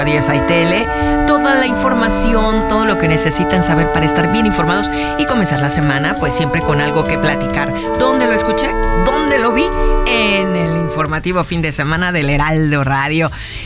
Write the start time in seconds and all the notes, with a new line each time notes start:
0.00 C#4 E4 A4 E5
0.83 D4 F#5
1.65 G3 B4 E5
2.46 A3 C#4 A4
3.29 D3 D4 F#5
4.92 D4
5.78 C#4
6.18 B3 B4
6.59 A3
6.98 G3 E4 E5
7.82 A3 A4 D5
8.64 A2 C#5
9.03 F#4
9.24 G4
9.46 D3 F#4 D5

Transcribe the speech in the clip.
a 10 hay tele, toda la información, todo lo que necesitan saber para estar bien informados y comenzar la semana, pues siempre con algo que platicar. ¿Dónde lo escuché? ¿Dónde lo vi? En el informativo fin de semana del Heraldo Radio.